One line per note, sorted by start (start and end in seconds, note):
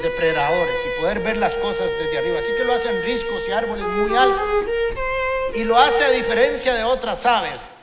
0.00 1.13 B4
1.14 3.81 A#4
3.81 4.09 G#4
4.09 4.37 G4
4.37 4.65 G#4
4.66 4.95 A#4
4.95 5.52 C5
5.52 6.65 A#4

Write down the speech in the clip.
depredadores y poder ver las cosas desde arriba. Así que lo hace en riscos y árboles muy altos. Y lo hace a diferencia de otras aves,